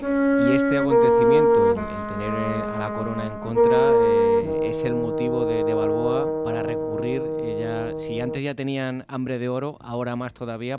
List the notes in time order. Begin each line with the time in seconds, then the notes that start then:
0.00 C#4
0.88 A#3
1.74 G#3
3.54 A#3
4.42 D#3